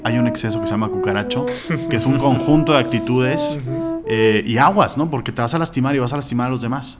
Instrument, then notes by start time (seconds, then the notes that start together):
horn
0.00 D#4
0.42 E4
0.83 F#4
1.20 B3
1.64 E4
3.20 D4
3.65 E4
4.04 A4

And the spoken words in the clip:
Hay un exceso que se llama cucaracho, que es un conjunto de actitudes eh, y aguas, ¿no? Porque te vas a lastimar y vas a lastimar a los demás.